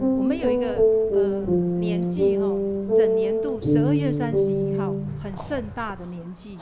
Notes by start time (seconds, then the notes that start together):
0.00 C4
0.42 B3
0.75 A3
1.10 G3
1.46 F3
2.17 G3
2.88 A3
3.64 D3
4.31 G3